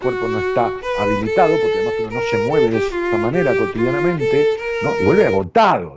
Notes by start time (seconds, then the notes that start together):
0.01 F#4
0.81 B4
1.25 A4
2.10 A#4
2.50 A4
2.73 G4
2.91 F4
3.33 G4
3.77 F4
4.19 A4
4.57 A#4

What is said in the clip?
cuerpo no está habilitado, porque además uno no se mueve de esta manera cotidianamente, ¿no? y vuelve agotado